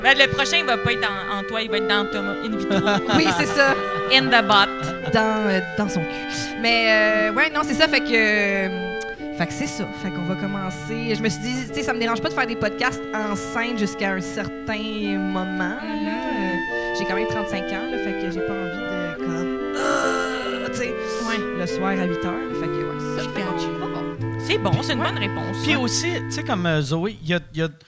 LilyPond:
<<
  \new Staff \with { instrumentName = "oboe" } { \time 4/4 \tempo 4 = 72 d''2 f''4 e''4 | d''4 e''4 fis''4 g''4 | e''4 fis''4 g''4 fis''4~ | fis''2 e''2~ |
e''2 fis''4 a''4~ | a''4 g''4 f''4 e''4~ | e''4 d''4 c''4 b'4~ | b'4 a'2. | }
  \new Staff \with { instrumentName = "clarinet" } { \time 4/4 b'2 a'4 g'8 a'8 | b'4 c''2 b'4 | a'1~ | a'1~ |
a'1 | d''4. b'8 c''8 d''8 g'4 | c''4. b'4 a'4. | gis'4 e'2. | }
  \new Staff \with { instrumentName = "viola" } { \time 4/4 g'2 c'8 d'8 e'8 f'8 | g'2 a'4 d'4 | e'4 d'4 a4 d'4~ | d'2 cis'2~ |
cis'2 d'4. e'8 | f'4 e'4. d'8 c'8 d'8 | c'8 b8 a8 b8 c'8 e'8 f'8 b8 | e'8 d'8 c'2. | }
  \new Staff \with { instrumentName = "tuba" } { \time 4/4 g2 a8 b8 c'4 | g4 c'4 b8 a8 b4 | cis'4 d'4 cis'4 d'4 | d2 a2~ |
a2 d'4. c'8 | ais8 a8 b8 g8 a8 b8 c'8 b8 | a8 g8 fis8 gis8 a4 d4 | e4 a,2. | }
>>